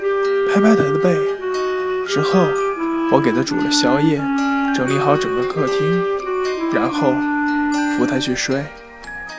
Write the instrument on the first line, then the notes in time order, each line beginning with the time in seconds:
clarinet
0.00 G4
1.37 F#4
2.08 G4
2.76 E4
3.46 D4
4.14 C#4
4.83 F#4
5.53 G4
6.22 F#4
6.56 E4
6.90 D4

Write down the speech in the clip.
拍拍他的背。之后，我给他煮了宵夜，整理好整个客厅，然后扶他去睡。